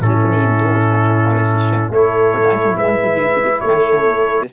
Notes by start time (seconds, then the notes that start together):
0.00 A2 C#4 E4 A4
1.89 A3 E4 A4 C#5
2.75 G#3 B4 E5
3.60 A3 A4 C#5